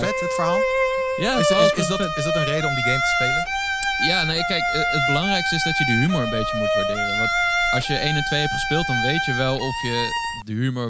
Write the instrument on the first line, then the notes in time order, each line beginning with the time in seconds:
violin
0.02 C5
1.31 D5
1.75 D#5
2.59 F5
3.45 G5
4.37 F5
5.21 G5
6.09 D#5
6.94 F5
7.83 G5
9.59 A#5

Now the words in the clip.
vet, het verhaal? Ja, het Is, verhaal is, is, dat, vet. is dat een reden om die game te spelen? Ja, nee, kijk, eh, het belangrijkste is dat je de humor een beetje moet waarderen. Want als je 1 en 2 hebt gespeeld, dan weet je wel of je de humor